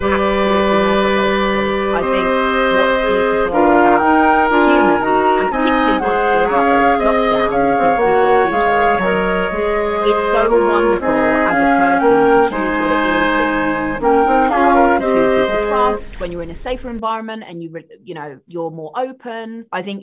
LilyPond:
<<
  \new Staff \with { instrumentName = "flute" } { \time 4/4 \tempo 4 = 120 d''1 | dis''2. f''4 | g''4 gis''4 ais''4 gis''4 | fis''4 f''4 dis''4 f''4 |
fis''4 f''4 dis''2~ | dis''4 cis''4 dis''4 f''4 | g''4 gis''2. | g''4 f''4 dis''2 | }
  \new Staff \with { instrumentName = "oboe" } { \time 4/4 b'1 | c''2. ais'4~ | ais'2. dis''4 | c''4 cis''4 dis''4 cis''4~ |
cis''1 | c''4 ais'4 gis'2 | ais'4 c''2. | ais'4 gis'8 ais'8 c''2 | }
  \new Staff \with { instrumentName = "clarinet" } { \time 4/4 g'1~ | g'2 gis'4 f'4 | dis'4 f'4 fis'4 dis'4 | gis'1 |
fis'4 gis'4 ais'4 gis'4~ | gis'4 f'4 dis'4 cis'4~ | cis'4 dis'2. | cis'8 dis'8 f'4 g'4 gis'4 | }
  \new Staff \with { instrumentName = "bassoon" } { \time 4/4 g1 | c'2. d'4 | dis'4 d'4 dis'4 c'4 | gis4 cis'4 c'4 cis'8 c'8 |
ais4 gis4 fis4 gis4~ | gis4 ais4 c'4 cis'4 | ais4 gis2. | ais8 c'8 cis'4 c'4 gis4 | }
>>